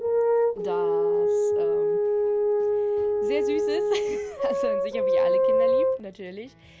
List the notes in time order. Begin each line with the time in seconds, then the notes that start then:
0.00 A#4
0.56 G#4
4.36 C#5
4.91 C5